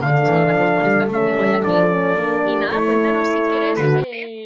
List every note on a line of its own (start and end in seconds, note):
0.00 0.26 D3
0.00 1.09 D4
0.00 2.43 A4
0.00 1.09 F5
0.26 0.52 E3
0.52 0.79 F3
0.82 1.07 G3
1.07 1.34 A3
1.07 1.61 C#4
1.07 1.63 E5
1.36 1.63 G3
1.61 2.15 F3
1.61 1.88 D4
1.61 2.70 D5
1.89 2.16 C#4
2.15 2.69 A#3
2.15 2.71 D4
2.43 2.70 G4
2.70 3.77 A3
2.70 3.80 E4
2.70 4.04 A4
2.70 3.75 C#5
3.75 4.04 D3
3.75 4.04 F#4
3.75 4.02 B4